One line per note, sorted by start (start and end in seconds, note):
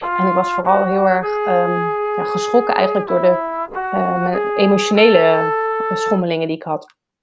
0.02 0.64 F4
0.65 1.22 F#4
1.22 3.07 G#4
3.07 3.69 E4
3.75 4.33 F#4
4.33 4.95 G#4
4.95 6.19 A4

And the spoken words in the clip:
En ik was vooral heel erg ehm, ja, geschrokken eigenlijk door de emotionele schommelingen die ik had.